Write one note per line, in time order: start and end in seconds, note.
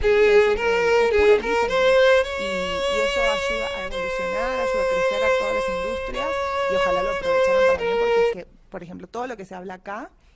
0.02 0.56 G#4
0.56 1.11 A#4
1.11 1.39 G#4
1.42 1.68 A#4
1.68 2.23 C5
2.23 3.90 C#5
3.90 6.13 C5
6.13 7.22 C#5
7.22 7.78 C5
7.78 8.33 A#4